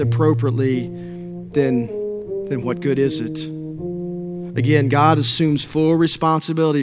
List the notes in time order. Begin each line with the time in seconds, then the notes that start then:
0.00 A#2
0.71 F3
1.53 A#3
1.86 G#3
2.26 G3
2.61 F3
3.01 D#3
3.78 F3
4.53 A#2